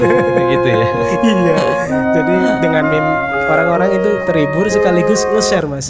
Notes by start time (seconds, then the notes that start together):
0.00 F4 C5 G#5
0.92 A#3 C#5
1.86 C4 D#4 D#5 F#5
2.80 C#4 F4 F5
3.29 G#4 C#5
3.71 F#3 A#4 D#5
4.24 D#4
4.67 G#3 G#4 C5
5.14 F#4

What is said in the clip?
gitu ya. iya. Jadi dengan meme orang-orang itu terhibur sekaligus nge-share mas.